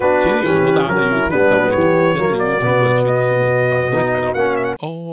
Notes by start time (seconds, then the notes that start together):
0.00 B3 D4 F#4 B4
0.42 E3 C#4 G4
0.86 F#3 F#4 A#4
1.11 E4
1.30 G3 B3 D4 B4
1.51 F#3
1.71 E3 G4 C#5
2.18 F#3 A#3 F#4
2.38 D5
2.61 B2 B3
3.06 D#5
3.90 B3 D#4
4.34 A#3 C#4 F#5
4.56 E5
4.63 F#5